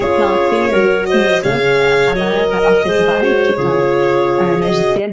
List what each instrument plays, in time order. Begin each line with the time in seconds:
0.00 tuba C#4, horn F4, clarinet G#4, violin C#5
0.71 tuba F#3, horn F#4, clarinet A#4
1.06 clarinet C5, violin D#5
1.42 tuba C#3, horn G#4, clarinet C#5, violin F5
2.12 tuba F#3, horn A#4, violin D#5
2.48 clarinet A#4
2.83 tuba G#3, horn G#4, clarinet C5
3.18 horn F#4, violin C#5
3.56 tuba C#3, horn F4, clarinet G#4
4.61 horn F#4, violin D#5